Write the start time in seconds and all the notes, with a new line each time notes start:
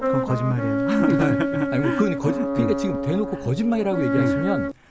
0.00 C4
0.26 G#3
0.55 C#4
2.21 C#3
3.89 C#4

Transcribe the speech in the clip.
그건 거짓말이에요. 네. 아니, 뭐 그건 거짓, 그러니까 음. 지금 대놓고 거짓말이라고 얘기하시면 음.